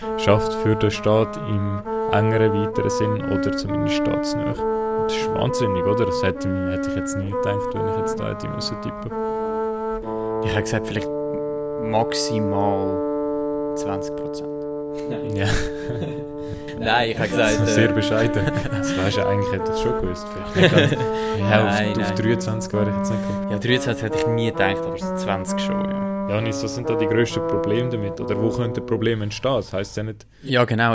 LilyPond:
\new Staff \with { instrumentName = "bassoon" } { \time 4/4 \tempo 4 = 66 a4 gis4 a4 b8 cis'8 | d'4 a4 b4 cis'4 | b8 a8 gis4 a4 a,4 | d1~ |
d2. d'4~ | d'8 cis'8 b8 a8 gis4 a8 g8 | fis4 g4 cis8 dis8 e8 fis8 | g4 cis8 dis8 e4 b,4 | }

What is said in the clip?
schafft für den Staat im engeren, weiteren Sinn oder zumindest staatsnah. Das ist wahnsinnig, oder? Das hätte, hätte ich jetzt nie gedacht, wenn ich jetzt da hätte müssen tippen. Ich habe gesagt, vielleicht maximal 20 Prozent. Ja, Nein, ich habe gesagt. sehr Äh, bescheiden. Das weißt du, eigentlich hätte ich es schon gewusst. Vielleicht nicht ganz. Ja, Nein, auf, auf nein. 23 wäre ich jetzt nicht gekommen. ja, 23 hätte ich nie gedacht, aber so 20 schon, ja. Janis, was sind da die grössten Probleme damit? Oder wo könnte Probleme entstehen? Das heisst ja nicht, Ja, genau.